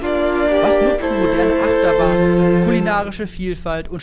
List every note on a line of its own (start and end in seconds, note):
0.00 0.98 A#3
0.00 0.99 D4
0.00 0.49 F4
0.00 1.00 D5
0.49 0.99 G4
0.99 1.99 A3
0.99 1.97 E4
0.99 2.98 A4
0.99 2.97 C5
1.97 2.97 F3
1.97 2.95 F4